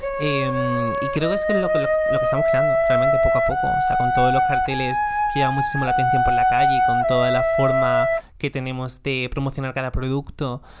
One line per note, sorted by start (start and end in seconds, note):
0.00 1.18 C#5
1.19 2.33 D#5
2.33 3.49 E5
3.49 4.67 F#5
4.67 5.85 G#5
5.85 7.02 F#5
7.02 8.19 E5